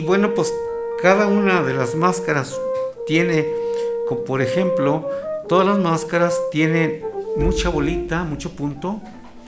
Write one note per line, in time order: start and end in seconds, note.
0.00 2.48 A#4
2.50 2.94 C5
2.96 4.31 A#4
4.33 5.00 C5
5.00 5.21 C#5
5.21 5.44 D#5
5.44 5.66 G#4
5.66 5.88 C#5
5.90 6.11 A#4
6.11 6.56 C5
6.56 7.00 A#4
7.00 7.12 A4
7.13 7.24 G4
7.24 7.69 A4
7.70 8.15 F4